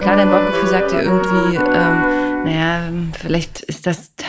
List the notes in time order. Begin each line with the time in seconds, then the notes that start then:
0.00 G3 D4 B4 D5
0.26 F#3
0.50 E3 G4 C#5
0.76 C#3 D5
0.91 E5
1.02 F#3 F#4 A#4 C#5
1.30 E4
1.54 B2 D4 F#4 B4